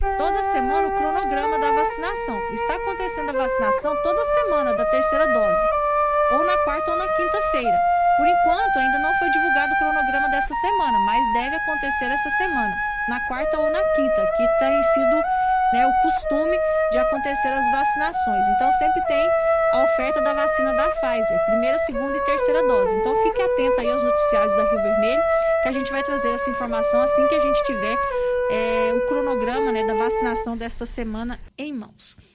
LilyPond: \new Staff \with { instrumentName = "flute" } { \time 4/4 \tempo 4 = 63 g'4. a'8 ais'4. c''8 | d''4 dis''4 d''4 dis''4 | f''4 g''2 ais''4 | gis''2 dis''4 e''4 |
fis''4 dis''4 gis''4 fis''4 | e''4 dis''4 e''4 cis''8 b'8 | a'8 b'8 d''4 e''4 cis''4 | d''4 cis''8 b'4. a'4 | }